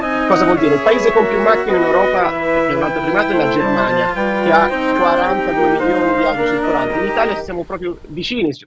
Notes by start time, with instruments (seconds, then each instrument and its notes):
0.00 bassoon C4, cello D#4, flute D#5, trumpet G#5
0.30 trumpet F#5
0.55 bassoon C#4, cello G#4, flute C#5, trumpet E5
0.82 bassoon B3
1.12 bassoon A#3, cello F#4
1.65 bassoon B3, flute B4, trumpet D#5
2.21 bassoon E3, cello E4, trumpet E5
2.80 trumpet G5
3.31 bassoon A3, flute C5
3.58 bassoon G3, trumpet A5
3.88 bassoon F3, cello F4
4.14 bassoon G3, flute B4, trumpet G5
4.69 bassoon C4, cello D#4, flute C5
4.98 cello D4
5.25 cello D#4, flute G4
5.55 bassoon A#3
5.78 bassoon G#3, flute C5, trumpet F5
6.33 bassoon A#3, cello D4, flute A#4
6.62 trumpet D#5
6.92 bassoon D#3, cello G4